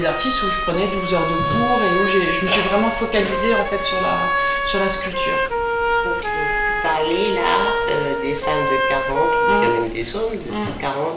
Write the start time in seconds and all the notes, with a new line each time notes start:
0.00 D#5
0.73 C#5
3.29 C5
3.64 C#5
5.12 C5
5.49 A#4
6.23 G#4
6.96 A#4
8.41 C5
9.14 A#4